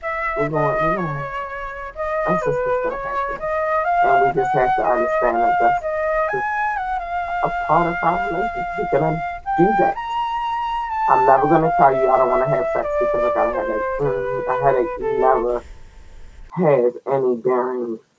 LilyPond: \new Staff \with { instrumentName = "flute" } { \time 4/4 \tempo 4 = 124 e''4 dis''4 cis''2 | dis''4 b'4 cis''4 dis''4 | f''4 fis''4 dis''4 f''4 | dis''4 gis''4 fis''8 f''4.~ |
f''2.~ f''8 g''8~ | g''8 ais''2 a''4 g''8 | f''8 e''2 d''4. | c''4 b'2 a'4 | }